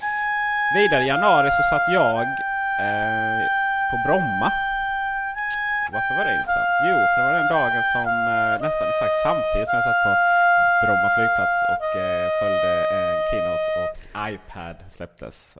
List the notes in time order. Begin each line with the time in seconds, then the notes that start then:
0.00 G#5
1.08 F5
2.14 G5
5.34 G#5
5.92 G5
6.46 F5
7.52 G5
8.05 F5
8.59 D#5
9.66 F5
11.79 D#5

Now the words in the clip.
Vidare i januari så satt jag eh, på Bromma. Och varför var det intressant? Jo, för det var den dagen som eh, nästan exakt samtidigt som jag satt på Bromma flygplats och eh, följde en keynote och iPad släpptes.